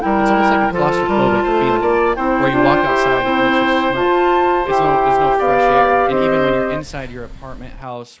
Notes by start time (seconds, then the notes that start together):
0.00 G3 E4 A#4 G5
0.70 F3 F4 A4 A5
1.08 G3 A#4
1.43 A3 C5
1.80 A#3 D5
2.15 C4 E4 C5 G5
2.51 D4 F4
2.85 E4 G4
3.23 C4 E4
3.94 F4 A5
4.64 E4 G4 G5
5.38 B3 D5 F5
6.07 C4 C5 D#5